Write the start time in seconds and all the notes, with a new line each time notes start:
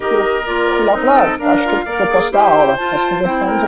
0.00 D#3 G4 A#4 D#5
0.45 A#3 F4 D5
0.91 C4 D#4 D#5
1.14 A4
1.38 D4 A#4 F5
1.64 F4
1.85 A#3 A#4 D5
2.09 G#4
2.30 E4 G4 C5 G5
2.76 F4 A5
3.22 C4 E4 G5
3.46 A#4